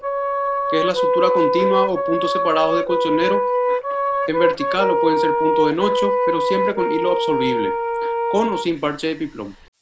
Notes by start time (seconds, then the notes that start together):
0.00 C#5
0.93 B4
1.92 C#5
2.85 B4
3.80 C#5
4.31 B4
4.57 C#5
4.77 A#4
5.77 B4
6.74 A#4